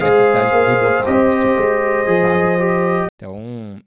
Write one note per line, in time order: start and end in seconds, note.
0.00 0.51 G#3
0.00 1.04 G#4
0.00 3.09 C5
0.00 1.03 F5
0.51 1.03 A#3
1.05 1.56 C4
1.05 2.06 G4
1.05 3.09 D#5
1.56 2.06 G#3
2.06 3.09 F3
2.06 2.58 G#4
2.59 3.09 G4